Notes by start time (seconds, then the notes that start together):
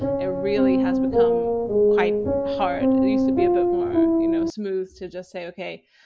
0.00 C#4
0.55 C4
1.12 A#3
1.68 G#3
2.25 C#4
2.80 C4
3.36 F4
3.93 E4